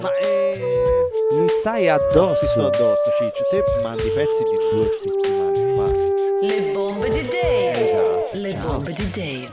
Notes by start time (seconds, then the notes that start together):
0.00 C#5
0.59 B4
1.11 A4
1.70 C#5
2.23 D5
3.34 C#5
3.91 A4
5.00 G4
6.96 A4
7.25 B4
7.76 A4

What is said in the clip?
Ma eh, Mi stai no, addosso. ti sto addosso, Ciccio. Te mandi pezzi di due settimane fa. Le bombe di Dave. Esatto. Le Ciao. bombe di Dave.